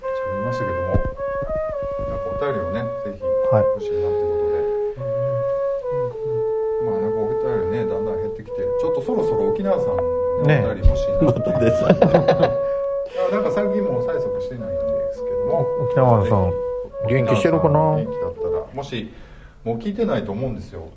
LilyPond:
\new Staff \with { instrumentName = "horn" } { \time 4/4 \tempo 4 = 103 c''2 cis''8 dis''8 cis''4~ | cis''4. c''4 gis'4.~ | gis'8 cis''4. b'8 a'4.~ | a'2~ a'8 b'4 a'8~ |
a'8 b'2 cis''4 dis''8~ | dis''8 cis''2 b'4.~ | b'4 cis''4 b'2~ | b'4 cis''2 b'8 a'8 | }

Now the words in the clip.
喋りましたけどもなんかお便りをねぜひはい。欲しいなってことで、まあなんかお便りねだんだん減ってきてちょっとそろそろ沖縄さんの、ねねお便り欲しいなっていう。です。なんか最近もう催促してないんですけども沖縄さん元気してるかな？元気だったらもしもう聞いてないと思うんですよ。